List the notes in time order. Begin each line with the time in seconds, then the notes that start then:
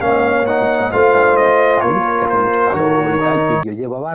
0.00 A#3 C#4 C#5 F5
0.46 D#4 F#5
0.91 A3 F4 C5 F5
1.36 D#5
1.80 A#3 A#4 C#5
2.29 C5
2.72 D#3 F#4 C#5
3.20 D#4